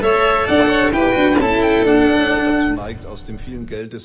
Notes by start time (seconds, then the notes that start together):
0.00 A3 A4 C#5 E5
0.46 D4 D5 F#5
0.69 C#5
0.92 E4 G4 B4 G5
1.11 D4 F#4
1.39 C#4 E4 A4 A5
1.62 G5
1.83 D4 F#5